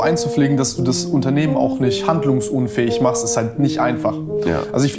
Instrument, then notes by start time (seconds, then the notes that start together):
tuba
0.00 A#3
0.77 F3
1.44 C4
1.80 G3
2.14 G#3
2.87 A#3
3.55 D#3
4.27 G#3